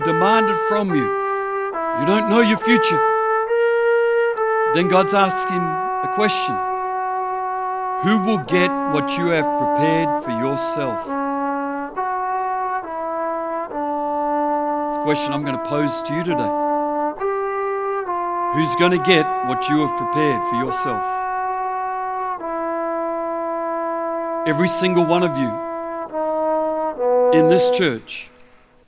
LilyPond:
\new Staff \with { instrumentName = "trombone" } { \time 4/4 \tempo 4 = 69 a'4 g'4 e'4 a'4 | ais'4 a'8 g'8 fis'2~ | fis'4.~ fis'16 cis'4 d'4 e'16~ | e'8. cis'4 fis'4 e'4 d'16~ |
d'4.~ d'16 e'4 d'4 g'16~ | g'8. f'4 fis'4 f'4 fis'16~ | fis'4.~ fis'16 e'2~ e'16~ | e'2 dis'4 b4 | }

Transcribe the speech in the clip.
demanded from you. You don't know your future. Then God's asking a question Who will get what you have prepared for yourself? It's a question I'm going to pose to you today. Who's going to get what you have prepared for yourself? Every single one of you in this church